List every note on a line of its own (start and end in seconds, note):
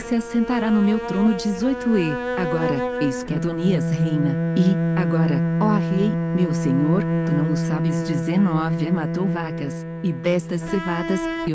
0.00 1.61 A#3
1.61 3.25 B3
3.27 10.67 E3
10.67 11.48 E4